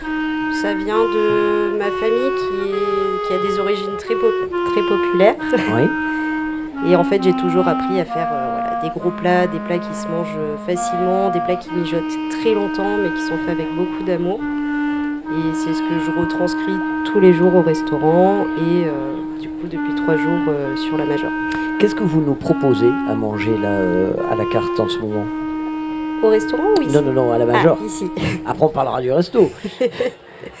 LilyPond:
\new Staff \with { instrumentName = "clarinet" } { \time 4/4 \tempo 4 = 67 dis'4 f'4 fis'4 gis'4~ | gis'8 fis'8 f'4 dis'4. cis'8 | c'4 ais4 gis2 | ais4 dis'2. |
d'4 dis'2.~ | dis'2 d'4 dis'4~ | dis'4 cis'4 dis'4 f'4 | dis'1 | }